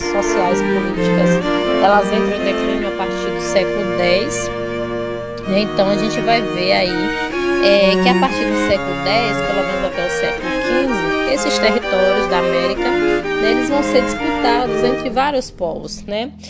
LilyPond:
<<
  \new Staff \with { instrumentName = "violin" } { \time 4/4 \tempo 4 = 127 ais'2 c''4 d''4 | dis''2 d''2~ | d''2.~ d''8 dis''8~ | dis''2~ dis''8 fis''4 gis''8~ |
gis''8 ais''4 gis''8 fis''8 f''4.~ | f''4 g''4 gis''4 g''4 | f''4 g''4 dis''4 f''4 | g''4 f''2 dis''4 | }
  \new Staff \with { instrumentName = "violin" } { \time 4/4 f'4 g'4 a'8 g'8 f'4 | g'4 f'2.~ | f'2.~ f'8 fis'8~ | fis'2~ fis'8 ais'4 cis''8~ |
cis''4. c''4 cis''4.~ | cis''2 c''4 ais'8 dis''8 | c''4 d''4 c''4 ais'8 gis'8 | g'4 c''4 ais'8 gis'8 g'4 | }
  \new Staff \with { instrumentName = "viola" } { \time 4/4 d'4. dis'4. d'8 c'8 | ais4 c'4 ais2~ | ais1~ | ais2~ ais8 dis'4 f'8~ |
f'8 fis'8 f'8 dis'4 gis'4.~ | gis'4 ais'4 dis'8 f'8 g'4 | gis'4 g'2 f'4 | dis'2 d'4 ais4 | }
  \new Staff \with { instrumentName = "cello" } { \time 4/4 ais8 a8 g4 f4 ais8 a8 | g4 a4 ais2 | ais,2.~ ais,8 dis8~ | dis2~ dis8 dis'4 cis'8~ |
cis'8 fis4 gis4 cis4. | cis'8 c'8 ais4 c'8 d'8 dis'4 | gis4 b4 c'4 d'4 | dis'4 gis4 ais4 dis4 | }
>>